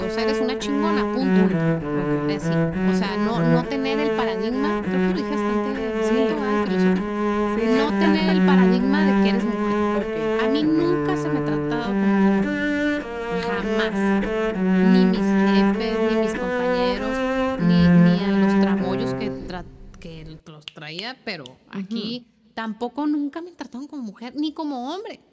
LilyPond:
\new Staff \with { instrumentName = "cello" } { \time 4/4 \tempo 4 = 99 a4 gis4 fis8 e8 d4 | e8 fis8 gis8 e8 a4. gis8 | fis8 gis4 a4 gis8 fis8 gis8~ | gis8 a8 g8 fis4 g4 gis8~ |
gis8 a4 d2 g8~ | g8 d'4 ais4 a8 g8 a8 | fis4 g4 a4 b4 | c'4 f4 g4 c4 | }